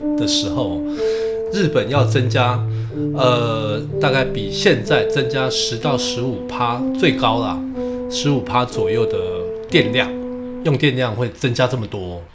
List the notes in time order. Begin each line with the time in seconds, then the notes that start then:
0.00 D4
0.95 A3
1.94 A2
2.92 D3
3.91 G3
4.85 A3
5.82 B3
6.77 C4
7.73 B3
8.72 A3
9.70 B3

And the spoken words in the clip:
的时候，日本要增加，呃，大概比现在增加十到十五趴最高啦，十五趴左右的电量，用电量会增加这么多。